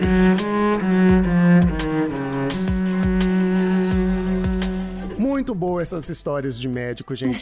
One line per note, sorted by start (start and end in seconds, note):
0.00 0.37 F#3
0.37 0.80 G#3
0.81 1.24 F#3
1.25 1.68 F3
1.69 2.10 D#3
2.10 2.52 C#3
2.52 5.10 F#3